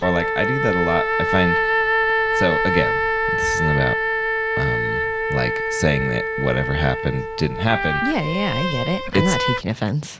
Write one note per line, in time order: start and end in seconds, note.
0.01 7.67 A4
7.67 8.14 G4
8.14 9.10 C5
9.12 9.60 B4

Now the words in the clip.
Or like I do that a lot. I find so again, this isn't about um like saying that whatever happened didn't happen. Yeah, yeah, I get it. I'm It's- not taking offense.